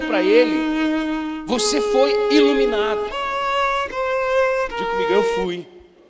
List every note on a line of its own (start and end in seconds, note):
0.00 1.54 D#4
1.56 3.11 G#4
3.11 3.89 C#5
3.91 4.69 C5
4.70 5.45 A#4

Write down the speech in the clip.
para Ele, você foi iluminado. Diga comigo, eu fui